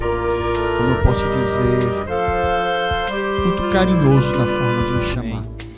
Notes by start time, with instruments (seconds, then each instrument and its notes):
0.00 bassoon A#3, clarinet F4, oboe A#4, flute D5
0.52 bassoon A3
1.03 bassoon G3, clarinet G4, flute D#5
2.05 bassoon F3, clarinet A4, oboe C5, flute F5
3.07 bassoon G3, clarinet G4, flute D5
3.59 clarinet F4
3.87 clarinet E4
4.10 clarinet F4, oboe B4